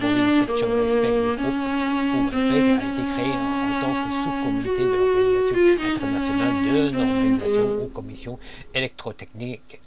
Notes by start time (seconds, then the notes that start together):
0.00 D4
0.47 A#3
1.37 C#4
2.32 C4
2.79 C#4
4.65 F#4
5.54 F4
5.77 D#4
5.98 C#4
6.93 C4
7.39 G#3